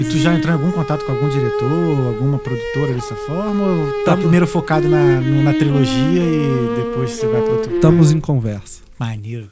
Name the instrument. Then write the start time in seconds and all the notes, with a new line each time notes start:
viola
0.00 D#4
0.48 G#4
2.45 A#4
2.97 G#4
4.72 F4
5.20 D#4
5.69 C4
6.20 A#3
7.18 A3
7.69 F3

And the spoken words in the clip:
E tu já entrou em algum contato com algum diretor, alguma produtora dessa forma? Ou tá Tamo- primeiro focado na, no- na trilogia e depois você vai pra outro. Estamos em conversa. Maneiro,